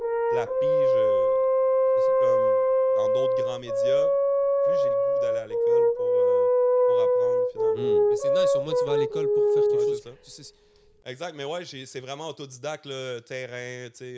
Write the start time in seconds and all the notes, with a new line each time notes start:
0.00 A#4
0.46 C5
3.66 C#5
5.50 A#4
5.95 B4
7.56 A4
7.76 G#4
8.18 C#5
8.68 B4
8.87 A4
9.10 G#4